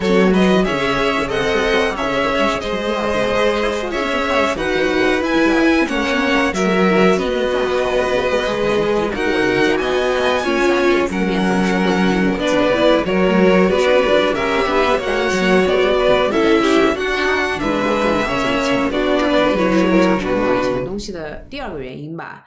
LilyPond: <<
  \new Staff \with { instrumentName = "violin" } { \time 4/4 \tempo 4 = 92 cis''8 dis''8 e''4 fis''4 e''4 | dis''2 e''4 fis''4 | gis''4 fis''4 e''4 dis''4~ | dis''2 fis''4 gis''4~ |
gis''4 fis''2 d''4 | cis''4 d''4 e''4 fis''4 | d''4 e''4 fis''4 e''4~ | e''4 d''4 cis''4 b'4 | }
  \new Staff \with { instrumentName = "violin" } { \time 4/4 a'8 b'8 cis''4 dis''4 cis''4 | c''2 cis''4 b'4~ | b'4 cis''4 ais'4 b'4~ | b'2 ais'4 dis''4 |
cis''4 ais'2 b'4 | ais'4 b'4 ais'8 b'8 cis''4~ | cis''8 b'8 a'8 g'8 fis'4 b'4 | cis''4 fis'8 b'4 ais'8 fis'4 | }
  \new Staff \with { instrumentName = "viola" } { \time 4/4 fis'4 gis'4 a'4 gis'4~ | gis'2. fis'4 | e'4 cis'4 fis'2~ | fis'4 gis'4 fis'2 |
f'4 cis'2 d'8 e'8 | fis'2 g'4 fis'4~ | fis'4 e'4 d'2 | cis'4 d'4 e'4 d'4 | }
  \new Staff \with { instrumentName = "cello" } { \time 4/4 fis4 cis'4 c'4 cis'4 | gis2 cis'4 dis'4 | e'4 ais4 fis4 b4~ | b4 gis4 dis'4 b4 |
cis'4 fis2 b4 | fis4 b8 d'8 cis'8 b8 ais8 fis8 | b4 cis'4 d'4 gis4 | ais4 b4 fis4 b,4 | }
>>